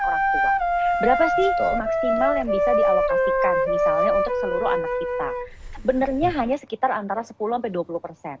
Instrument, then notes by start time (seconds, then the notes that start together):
flute
0.00 G5
0.58 F5
1.82 E5
2.46 D5
3.08 C5
3.65 D5
4.27 B4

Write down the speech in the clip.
orang tua. Berapa sih Betul. maksimal yang bisa dialokasikan misalnya untuk seluruh anak kita? Sebenarnya hanya sekitar antara 10 sampai 20 persen.